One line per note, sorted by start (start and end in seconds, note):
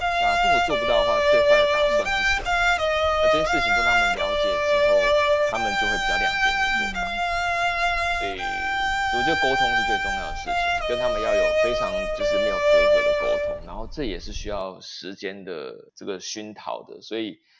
0.00 0.69 F5
0.69 2.04 D5
2.04 2.39 G5
2.45 2.78 F5
2.78 3.46 D#5
3.46 4.16 F5
4.17 5.54 D5
5.54 6.93 G5
6.94 8.34 F5
8.38 10.46 G5
10.46 10.80 F5
10.80 12.19 D#5
12.19 13.59 D5